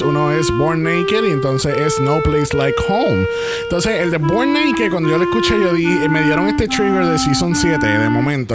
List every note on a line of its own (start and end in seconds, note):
0.00 0.81 F4
0.81 1.64 G4
1.67 2.49 A4
2.49 4.16 A#4
4.19 5.00 E4
5.00 5.81 F4
5.81 6.64 D4
6.65 7.48 C4
7.48 8.31 D4